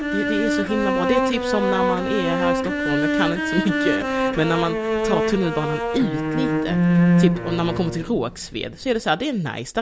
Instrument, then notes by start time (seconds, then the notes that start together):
cello
0.00 D4
0.67 C4
1.33 B3
1.98 C4
2.67 D4
3.35 D#4
3.68 D4
4.01 C4
4.34 A#3
4.65 A3
5.32 A#3
6.00 D#3
6.68 F3
7.34 A#2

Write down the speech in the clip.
Det, det, är så himla bra. Det är typ som när man är här i Stockholm, jag kan inte så mycket, men när man tar tunnelbanan ut lite typ om när man kommer till Rågsved så är det så här, det är nice,